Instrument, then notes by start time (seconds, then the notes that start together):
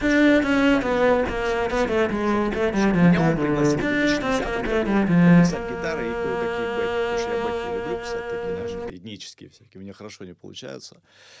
cello
0.01 D4
0.42 C#4
0.81 B3
1.28 A#3
1.70 B3
1.88 A3
2.10 G#3
2.54 A3
2.73 G3
2.94 F3
3.17 E3
3.36 D3
3.81 D4
4.21 C4
4.43 A#3
4.66 A3
4.86 G3
5.07 F3
5.49 A#3